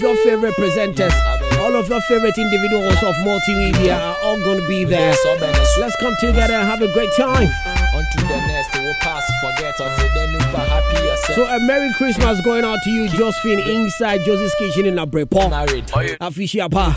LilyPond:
\new Staff \with { instrumentName = "violin" } { \time 4/4 \tempo 4 = 128 a'4 cis''4 e''4 cis''4 | e''4 f''4 e''4 f''4 | d''2~ d''8 c''4 d''8~ | d''8 e''4 f''4 d''4 g''8~ |
g''4. a''4 g''4 f''8~ | f''8 e''2 d''4. | e''8 fis''8 g''4 fis''2 | e''2 d''2 | }